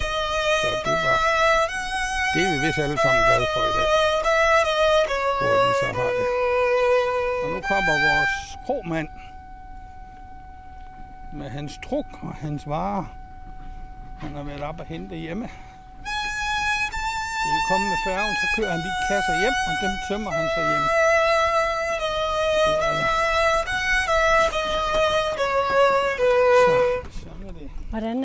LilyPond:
\new Staff \with { instrumentName = "violin" } { \time 4/4 \tempo 4 = 71 dis''4 e''4 fis''4. e''8 | dis''4 e''8 dis''8 cis''4 b'4~ | b'4 g''4 fis''2~ | fis''1~ |
fis''2. gis''4 | a''4. gis''8 fis''2 | e''2 dis''4 e''4 | fis''8 e''8 dis''4 cis''4 b'4 | }